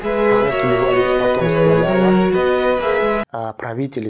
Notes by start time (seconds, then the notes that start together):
0.00 G#3 G#4 B4 E5
0.48 A#3 F#4 C#5
0.92 B3 D#5
1.17 B4
1.40 E3 G#4 C#5
1.86 F#3 F#4 A#4
2.32 B3 B4 D#5
2.78 A#3 G#4 E5
3.00 G#3